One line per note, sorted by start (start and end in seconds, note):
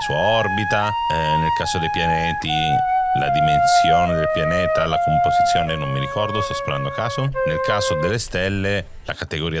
0.00 0.81 G#5
0.81 1.62 A#5
1.62 2.43 G#5
2.46 3.25 F#5
3.25 4.06 F5
4.06 4.87 D#5
4.89 5.66 F5
5.66 7.29 C#5
7.34 8.15 C5